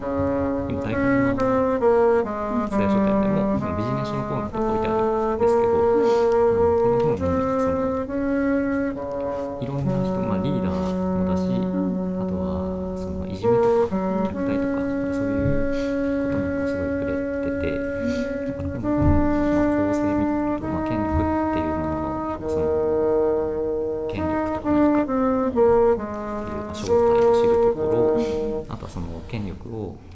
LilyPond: \new Staff \with { instrumentName = "bassoon" } { \time 4/4 \tempo 4 = 67 cis4 cis'8 c'8 ais8 gis8 g4 | gis4 a4 ais2 | c'4 cis'4 cis4 fis4~ | fis2. ais8 fis8 |
cis'1~ | cis'4 d'2 dis'4~ | dis'4 dis2 dis'8 d'8 | c'8 ais8 gis4 ais4 dis4 | }